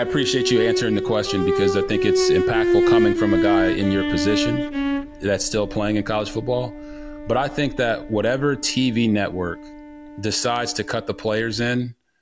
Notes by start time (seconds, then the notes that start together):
0.01 F#4
1.25 G4
1.91 F#4
2.52 F4
3.16 E4
3.80 D4
4.72 C#4
5.04 D4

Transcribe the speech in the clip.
appreciate you answering the question because I think it's impactful coming from a guy in your position that's still playing in college football. But I think that whatever TV network decides to cut the players in